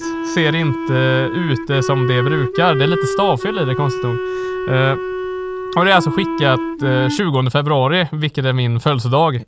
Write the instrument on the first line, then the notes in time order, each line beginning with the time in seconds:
clarinet
0.00 E4
1.69 F#4
2.51 G4
3.37 F#4
5.93 E4
6.76 D4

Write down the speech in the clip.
ser inte ute som det brukar. Det är lite stavfel i det konstigt nog. Eh, och det är alltså skickat eh, 20 februari, vilket är min födelsedag.